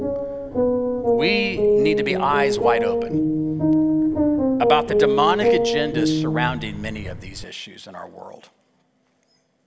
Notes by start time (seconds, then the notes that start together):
0.00 C#4
0.55 B3
1.03 A#3
1.56 G#3
2.07 F#3
2.31 G#3
2.59 A#3
3.10 D#3
3.59 D#4
4.15 D4
4.38 C4
4.61 A#3
4.88 G#3
5.41 A#3
5.92 D#3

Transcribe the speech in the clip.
we need to be eyes wide open about the demonic agendas surrounding many of these issues in our world.